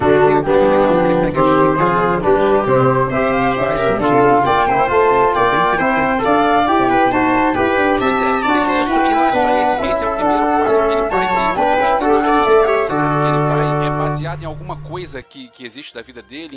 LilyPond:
<<
  \new Staff \with { instrumentName = "flute" } { \time 4/4 \tempo 4 = 135 a'4 g'2 c''4~ | c''4 b'4 c''4 e''8 f''8 | e''4 f''4 g''4 a''4 | g''2 f''4 g''4 |
a''4 g''4 a''2 | g''4 fis''4 e''4 fis''4 | e''4 a''4 g''4 fis''4 | e''4 d''2. | }
  \new Staff \with { instrumentName = "viola" } { \time 4/4 fis'4 d'2 g'4 | gis'4 g'2 c''4~ | c''8 ais'8 a'4 d''8 c''4. | d''4 c''4 d''4. b'8 |
c''4 b'4 e''4 d''8 c''8 | b'2~ b'8 a'4.~ | a'4 cis''4 b'4 a'8 d''8~ | d''8 cis''8 a'2. | }
  \new Staff \with { instrumentName = "trombone" } { \time 4/4 d'4 b2 c'4 | f'4 d'4 c'4 g'4~ | g'4 f'4. e'8 f'4~ | f'4 e'4 a'4 g'4 |
fis'4 g'2 fis'4~ | fis'8 e'8 d'4 e'4 d'4 | cis'4 fis'8 e'8 d'8 e'8 fis'16 g'16 a'8~ | a'8 g'8 fis'2. | }
  \new Staff \with { instrumentName = "tuba" } { \time 4/4 d4 g4 f4 dis4 | f4 g4 c4 c'4 | cis'4 d'4 ais4 a4 | ais4 c'4 d'4 e'4 |
dis'4 e'8 d'8 c'4 d'4 | e'4 b4 cis'4 d'4 | a4 fis4 b8 cis'8 d'4 | a4 d2. | }
>>